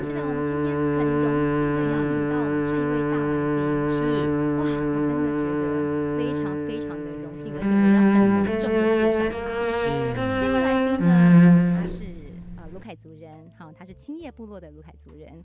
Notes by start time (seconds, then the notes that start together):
0.00 D3
7.61 G3
8.47 A3
9.30 A#3
10.16 C4
10.99 F3